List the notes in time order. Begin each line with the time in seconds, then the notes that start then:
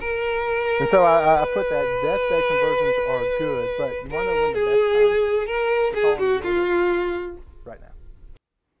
0.00 A#4
1.36 B4
4.10 A#4
4.54 G#4
5.46 A#4
5.94 G#4
6.18 F#4
6.43 F4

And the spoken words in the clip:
And so I, I put that deathbed conversions are good, but you want to know when the best time to call on the Lord is? Right now.